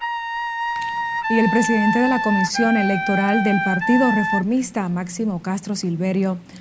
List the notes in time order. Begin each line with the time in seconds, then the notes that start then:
0.00 A#5
1.23 A5
2.53 G5
3.80 A5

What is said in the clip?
Y el presidente de la Comisión Electoral del Partido Reformista, Máximo Castro Silverio,